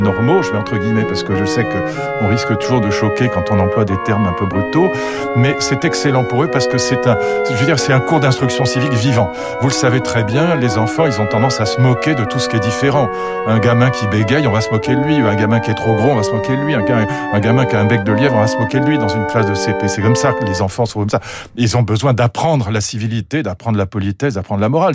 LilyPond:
<<
  \new Staff \with { instrumentName = "trumpet" } { \time 4/4 \tempo 4 = 93 ais'4 cis''4 dis''4 f''4 | dis''2 cis''4 dis''4 | f''4 fis''4 dis''4 f''4 | fis''4 dis''4 fis''2 |
gis''8 fis''8 e''4 fis''8 e''8 d''4 | cis''4 d''4 e''4 fis''4 | g''4 ais''4 a''4 g''4 | a''4 fis''4 g''4 a''4 | }
  \new Staff \with { instrumentName = "horn" } { \time 4/4 ais'4 gis'4 ais'8 c''8 cis''4~ | cis''4 c''4 ais'4 gis'4~ | gis'4 fis'2 gis'4 | fis'2 b'2~ |
b'4 cis''2 b'4 | ais'4 b'4 a'2 | ais'8 c''8 d''4.~ d''16 c''16 ais'4 | c''4 a'4 ais'4 c''4 | }
  \new Staff \with { instrumentName = "trombone" } { \time 4/4 cis'2 fis'4 gis'4~ | gis'2 f'4 dis'4 | cis'2 b2 | cis'4 b8 cis'8 dis'8 e'8 fis'8 dis'8 |
e'8 fis'8 gis'4 fis'2~ | fis'2 e'4 d'4~ | d'4 g'4. fis'8 d'4 | dis'4 d'2 c'4 | }
  \new Staff \with { instrumentName = "tuba" } { \time 4/4 fis4. f8 dis4 cis4 | gis2 ais4 c'4 | cis'4 ais4 b4 gis4 | ais4 b4. cis'8 dis'8 b8 |
e'8 dis'8 cis'8 b8 ais4 b4 | fis4 b4 cis'4 d'4 | ais8 a8 g4 d'4 g4 | c'4 d'4 g4 a4 | }
>>